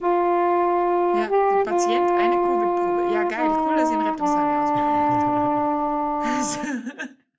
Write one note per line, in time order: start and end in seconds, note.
0.01 1.26 F4
1.27 1.65 G4
1.65 3.31 F4
3.35 4.16 D#4
4.16 6.66 D4